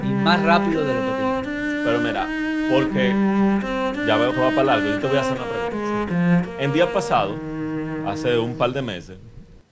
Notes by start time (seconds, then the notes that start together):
0.00 G3
0.73 C4
1.44 D4
2.18 D#4
2.90 G3
3.61 C4
3.94 D4
4.30 D#4
4.66 D4
5.01 C4
5.36 A#3
5.71 G#3
6.09 F3
6.44 A#3
7.16 D#3